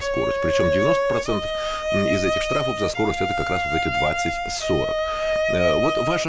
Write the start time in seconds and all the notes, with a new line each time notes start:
0.00 C#5
1.25 D#5
2.94 F5
4.60 D#5